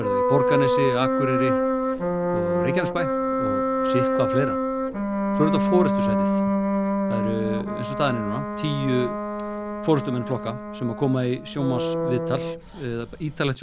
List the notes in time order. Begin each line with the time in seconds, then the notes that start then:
0.00 B3
0.98 C4
1.99 F3
2.94 C4
4.93 G3
7.65 G#3
11.57 E3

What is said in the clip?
verðum við í Borganesi, Akureyri og Reykjanesbæ og sikvað fleira. Svo er þetta fóristusætið það eru eins og staðinni núna tíu fórustumenn flokka sem að koma í sjómasviðtal, ítalegt